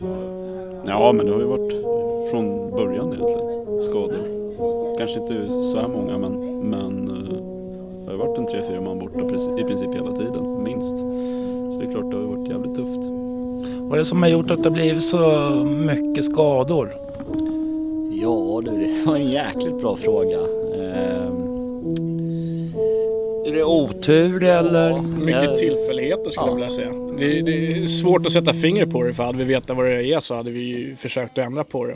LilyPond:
\new Staff \with { instrumentName = "tuba" } { \time 4/4 \tempo 4 = 66 fis4 gis4 ais4 b8 ais8 | gis4 ais4 b2 | fis4 ais4 b2~ | b1 |
e'4 d'4 cis'4 dis'4 | e'8 dis'8 cis'8 b8 a4 b4 | e4 a4 fis4 e4 | a4 b4 e2 | }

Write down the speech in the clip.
Ja, men det har ju varit från början egentligen. Skador. Kanske inte så här många, men, men eh, det har varit en tre, fyra man borta i princip hela tiden, minst. Så det är klart, det har varit jävligt tufft. Vad är det som har gjort att det blivit så mycket skador? Ja du, det var en jäkligt bra fråga. Ehm, Är det otur eller? Mycket jag- tillfälligheter skulle Ja. jag vilja säga. Det, det är svårt att sätta fingret på det för hade vi vetat vad det är så hade vi ju försökt att ändra på det.